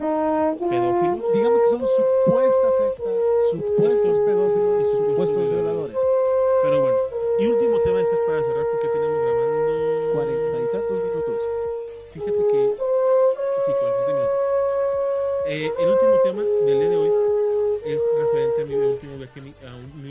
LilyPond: \new Staff \with { instrumentName = "horn" } { \time 4/4 \tempo 4 = 101 dis'4 f'4 ais'4 c''4~ | c''4 ais'4 gis'2~ | gis'2 c''2 | ais'1~ |
ais'1~ | ais'8 gis'4 c''4 cis''4.~ | cis''2~ cis''16 ais'16 c''4 gis'8~ | gis'2 ais'4. gis'8 | }